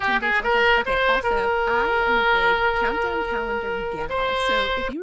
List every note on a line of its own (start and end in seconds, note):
0.00 0.20 G4
0.21 0.42 G#4
0.43 0.84 A#4
0.85 1.23 C5
1.23 4.09 A#4
4.09 4.91 C5